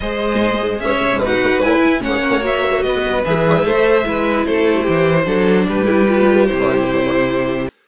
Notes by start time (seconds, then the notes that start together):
0.00 G#3 G#4 C5 D#5
0.79 C#4 C#5 E5
1.19 D#4 F#4 B4
1.26 F#5
1.61 E4 G#5
2.00 A#3 C#4 C#5 F#5
2.40 F#4 E5
2.82 B3 B4 D#5
3.25 E3 G#4 E5
3.64 A3 A4 C5
4.04 G#3 E4 B4
4.45 A3 A4 C5
4.82 E3 G4
5.25 F#3 D4 A4
5.67 G3 G4 B4
5.85 E4
6.07 F4
6.46 C3 E4 C5